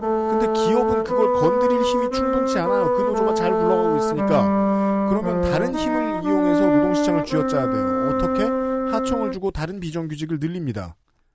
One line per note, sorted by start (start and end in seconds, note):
0.00 1.03 A3
1.07 2.09 B3
2.09 2.61 C4
2.63 3.12 B3
3.12 4.15 A3
4.16 5.19 G3
5.21 5.72 F3
5.72 6.23 D#4
6.23 7.26 D4
7.29 9.35 C4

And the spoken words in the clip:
근데 기업은 그걸 건드릴 힘이 충분치 않아요. 그 노조가 잘 굴러가고 있으니까. 그러면 다른 힘을 이용해서 노동시장을 쥐어짜야 돼요. 어떻게? 하청을 주고 다른 비정규직을 늘립니다.